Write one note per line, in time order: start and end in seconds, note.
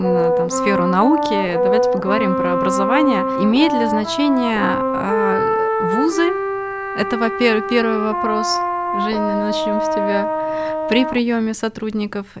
0.00 0.48 B3
0.48 0.97 C4
0.97 1.48 D4
1.51 2.02 B3
2.02 3.55 C4
3.55 4.03 D4
4.03 4.53 E4
4.57 5.07 C4
5.07 6.09 A4
6.09 8.09 G4
8.09 9.11 F4
9.13 11.16 D#4